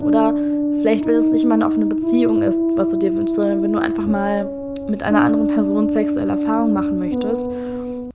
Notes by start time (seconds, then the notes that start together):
0.00 D4
1.00 D#4
2.02 E4
4.05 C#4
5.07 D4
7.10 B3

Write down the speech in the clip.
Oder vielleicht, wenn es nicht mal eine offene Beziehung ist, was du dir wünschst, sondern wenn du einfach mal mit einer anderen Person sexuelle Erfahrung machen möchtest,